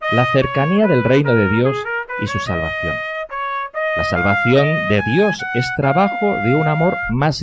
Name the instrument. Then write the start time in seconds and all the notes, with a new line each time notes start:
trumpet
0.01 D#5
0.40 C#5
0.82 B4
1.24 A#4
1.63 G#4
1.84 A#4
2.08 B4
2.26 C#5
2.46 D#5
3.29 C#5
3.74 D#5
4.15 F5
4.54 D#5
4.96 G#5
5.38 F#5
5.81 F5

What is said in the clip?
la cercanía del reino de Dios y su salvación. La salvación de Dios es trabajo de un amor más